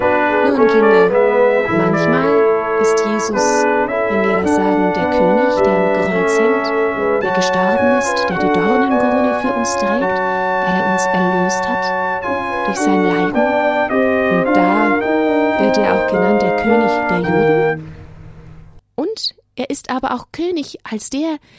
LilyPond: <<
  \new Staff \with { instrumentName = "trumpet" } { \time 4/4 \tempo 4 = 108 b'4 cis''8 d''8 e''4. d''8 | cis''2 b'4 e''4 | fis''2 e''2~ | e''4 a''4 gis''4 fis''4 |
gis''2 a''2~ | a''2 gis''4 fis''4 | g''4 dis''4 f''4 g''4~ | g''4 f''2 g''4 | }
  \new Staff \with { instrumentName = "horn" } { \time 4/4 fis'8 gis'8 a'4 b'4 a'8 gis'8 | a'2 gis'4 a'4~ | a'4 b'2 a'4~ | a'8 b'8 cis''4. b'8 a'4 |
d''4 cis''2.~ | cis''2~ cis''8 b'8 a'4 | d''4 c''4. ais'4. | c''2 ais'2 | }
  \new Staff \with { instrumentName = "trombone" } { \time 4/4 d'4 cis'4 b4 e'4~ | e'2 d'4 e'4 | d'2. cis'4~ | cis'4 fis'4. f'8 fis'4~ |
fis'4 f'4 fis'2~ | fis'2 f'4 fis'4 | d'4 g'4 f'4 dis'4~ | dis'2 d'4 ais4 | }
  \new Staff \with { instrumentName = "tuba" } { \time 4/4 b4 a4 gis4 e4 | a2 b4 cis'4 | d'4 b4 g4 a4~ | a8 gis8 fis4 cis'4 d'8 cis'8 |
b4 cis'4 fis2~ | fis2 cis'4 d'4 | b4 c'4 d'4 dis'8 d'8 | c'8 ais8 gis4 ais4 dis4 | }
>>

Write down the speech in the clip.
Nun, Kinder, manchmal ist Jesus, wenn wir das sagen, der König, der am Kreuz hängt, der gestorben ist, der die Dornenkrone für uns trägt, weil er uns erlöst hat durch sein Leiden. Und da wird er auch genannt der König der Juden. Und er ist aber auch König als der,